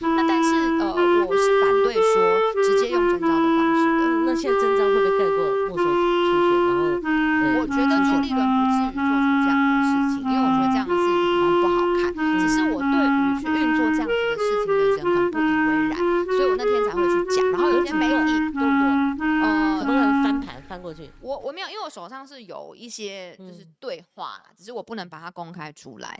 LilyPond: \new Staff \with { instrumentName = "clarinet" } { \time 4/4 \tempo 4 = 94 e'4. f'8 g'4 a'4 | g'8 f'8 e'2 g'4~ | g'4 f'2 dis'4 | cis'4 c'4 cis'2 |
c'4 f'2 dis'4 | cis'4 dis'4 ais'8 gis'8 g'8 f'8 | dis'4 f'8 fis'8 gis'8 f'8 fis'8 f'8 | dis'4 cis'4 dis'4 cis'4 | }